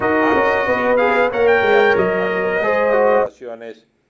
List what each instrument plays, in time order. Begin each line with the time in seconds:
0.00 tuba D#4, trombone F#4, horn A#4, trumpet D#5
0.34 tuba C#4
0.66 tuba B3, horn B4
0.96 trombone G#4, trumpet F5
1.31 tuba A#3, trombone A#4, horn C#5, trumpet F#5
1.47 trumpet G5
1.62 tuba G#3
1.96 tuba F#3, trumpet D#5
2.60 tuba G#3, trombone G#4, horn C5
2.93 trombone F#4